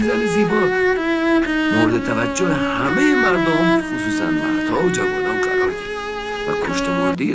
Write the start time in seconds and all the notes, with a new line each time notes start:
0.01 G#4
0.48 F#4
0.96 E4
1.45 D#4
1.89 C#4
2.88 F#4
3.34 E4
3.79 D#4
4.75 F#4
5.68 G#4
6.67 C#4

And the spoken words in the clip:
زن زیبا مورد توجه همه مردم خصوصا مردها و جوانان قرار گرفت و کشت مرده